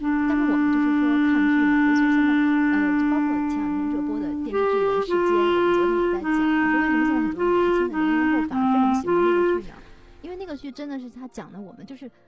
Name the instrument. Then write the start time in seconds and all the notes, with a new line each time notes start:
clarinet
0.00 D4
4.50 G4
5.07 F4
6.20 D#4
7.35 F4
7.89 D#4
8.50 C4
9.03 F4